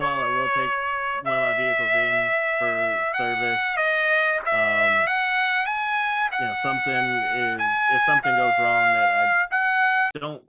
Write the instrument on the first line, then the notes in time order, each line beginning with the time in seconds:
trumpet
0.00 C#5
1.24 E5
3.13 F#5
3.77 D#5
4.45 E5
5.06 F#5
5.66 G#5
6.31 F#5
7.58 G#5
8.23 F5
9.50 F#5